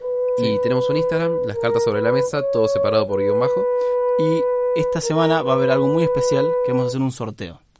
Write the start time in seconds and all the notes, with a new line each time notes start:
0.00 B4
1.53 A#4
1.92 B4
2.32 C#5
3.07 B4
5.02 A#4
5.39 B4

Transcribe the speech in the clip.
Sí. Y tenemos un Instagram, las cartas sobre la mesa, todo separado por guion bajo. Y esta semana va a haber algo muy especial, que vamos a hacer un sorteo.